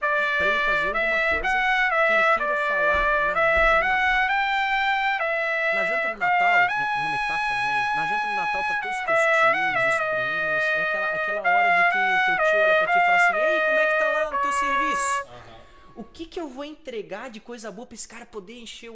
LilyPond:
\new Staff \with { instrumentName = "trumpet" } { \time 4/4 \tempo 4 = 126 d''2 e''4 fis''4 | e''4 d''2 e''4 | fis''4 g''2 e''4~ | e''4 f''4 gis''2~ |
gis''2~ gis''8 fis''8 e''4 | fis''8 e''8 dis''2. | f''4 fis''4 dis''4 f''4 | dis''2 cis''2 | }